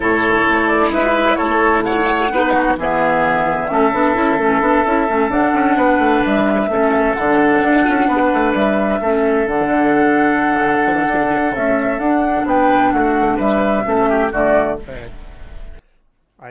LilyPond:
<<
  \new Staff \with { instrumentName = "flute" } { \time 4/4 \tempo 4 = 130 cis''4. d''8 e''4 cis''4 | fis''2 e''2~ | e''2.~ e''8 fis''8~ | fis''4. e''2 fis''8~ |
fis''2~ fis''8 e''4.~ | e''8 fis''2.~ fis''8~ | fis''4 e''4 fis''4 g''4 | fis''4 e''2 d''4 | }
  \new Staff \with { instrumentName = "oboe" } { \time 4/4 a'2 b'4 a'4 | cis''4 b'8 fis'8 gis'2 | a'1~ | a'8 b'2 a'4.~ |
a'4. b'2 a'8~ | a'1~ | a'2. b'4 | fis'4 b'4 a'8 g'8 fis'4 | }
  \new Staff \with { instrumentName = "clarinet" } { \time 4/4 e'1~ | e'4 dis'4 b2 | cis'8 d'8 e'8 cis'8 d'8 e'8 cis'8 d'8~ | d'2~ d'8 cis'4 d'8~ |
d'2.~ d'8 cis'8~ | cis'8 d'2.~ d'8~ | d'4 a4 d'2~ | d'2 cis'4 a4 | }
  \new Staff \with { instrumentName = "bassoon" } { \time 4/4 a,4 a4 gis4 a4~ | a4 b4 e2 | a8 b8 cis'8 a8 b8 cis'8 a8 d'8 | cis'8 b8 a8 g4 a4 d8~ |
d8 d'8 cis'8 b8 a8 g4 a8~ | a8 d2.~ d8 | d'4 cis'4 d'4 b4 | a4 g4 a4 d4 | }
>>